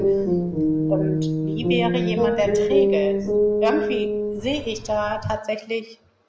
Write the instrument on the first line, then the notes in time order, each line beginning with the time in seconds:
tuba
0.00 G3
0.26 F3
0.52 D#3
1.63 F3
2.16 A#3
2.45 G#3
2.69 G3
3.26 G#3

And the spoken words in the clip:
Mhm. Und wie wäre jemand, der träge ist? Irgendwie sehe ich da tatsächlich